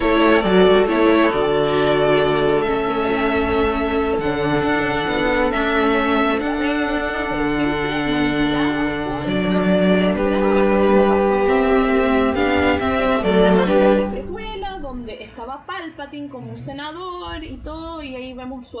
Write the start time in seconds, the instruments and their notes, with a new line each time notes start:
0.00 cello A3, viola E4, violin A4 C#5
0.41 cello F#3, viola F#4, violin D5
0.67 cello G3
0.86 cello A3, viola E4, violin C#5
1.32 cello D3, viola F#4, violin D5
2.61 cello A3, viola C#4, violin E5
4.19 cello D3, viola D4, violin F#5
4.64 cello D4
5.07 cello B3
5.51 cello A3, viola C#4, violin E5
6.38 viola D4, cello D4, violin F#5
7.30 cello D3
9.26 cello F#3, violin D5
10.13 cello G3, violin G4 B4
11.47 cello C4, viola C4, violin E5
12.34 cello B3, viola D4, violin F5
12.79 viola C4, cello C4, violin E5
13.22 cello F#3, viola A3, violin A4 D5
13.56 violin C5
13.66 cello G3, viola D4, violin G4 B4